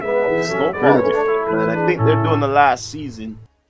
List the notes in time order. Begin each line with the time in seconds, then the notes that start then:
0.00 G#3 B3 B4 E5
0.26 E3 G#4
0.47 F#3 C#4 A4
0.73 G#3 B3 B4 D5
0.97 A3 C#4 C#5
1.13 D4
1.24 E4 A4
1.46 E3 B4
1.73 D4 G#4
1.94 A2 C#4 E4 A4